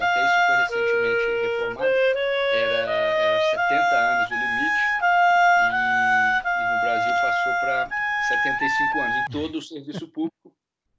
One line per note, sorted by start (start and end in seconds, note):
0.00 0.69 F5
0.69 1.76 A#4
1.79 2.15 C5
2.15 2.86 C#5
2.86 3.56 D#5
3.56 4.27 F5
4.29 5.00 G#5
5.00 5.71 F5
5.71 6.42 F#5
6.43 7.86 F5
7.89 8.59 G#5
8.59 8.92 A5
8.92 9.27 G#5